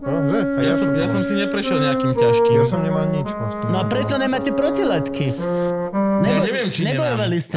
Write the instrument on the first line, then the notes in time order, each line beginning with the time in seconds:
bassoon
0.00 C#4
1.62 C4
2.14 A#3
2.69 F#3
3.23 G#3
4.31 C#3
5.37 F3
5.91 G3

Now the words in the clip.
No, že? A Ja, som, ja som si neprešiel nejakým ťažkým. Ja som nemal nič vlastne. No a preto nemáte protilátky. Ja neviem, či nebojovali ste.